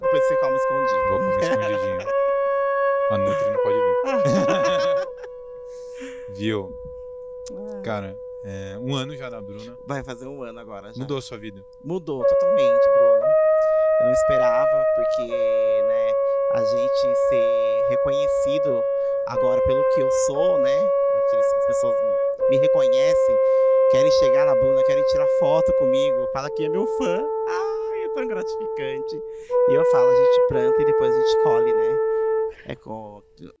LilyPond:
\new Staff \with { instrumentName = "horn" } { \time 4/4 \tempo 4 = 59 c''2 cis''4. b'8 | cis''4 b'2.~ | b'1 | cis''4 dis''2 cis''4~ |
cis''2. c''4 | cis''2 c''2~ | c''2 a'2~ | a'4 b'4 a'2 | }